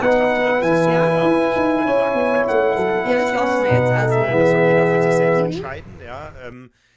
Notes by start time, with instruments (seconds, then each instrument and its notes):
0.00 tuba B3, trombone D#4, horn B4, trumpet F#5
0.61 tuba E3, trombone E4, trumpet G#5
1.22 tuba E4
1.55 tuba D#4
1.84 tuba C#4, horn C#5
2.14 tuba B3
2.47 tuba A3, trumpet F#5
2.76 tuba F#3, horn A4
3.05 tuba B3, horn B4
3.36 trombone C#4
3.66 tuba B2, trombone D#4
3.98 horn A4
4.10 trumpet E5
4.29 tuba E3, trombone B3, horn G#4